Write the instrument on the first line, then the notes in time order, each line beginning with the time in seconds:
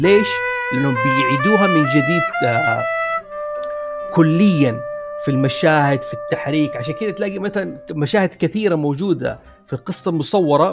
trumpet
0.03 B4
0.95 C5
1.38 D5
1.84 E5
2.32 F5
2.77 E5
3.22 D5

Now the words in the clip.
ليش؟ لأنهم بيعيدوها من جديد آه، كليا. في المشاهد في التحريك. عشان كده تلاقي مثلا مشاهد كثيرة موجودة في القصة المصورة.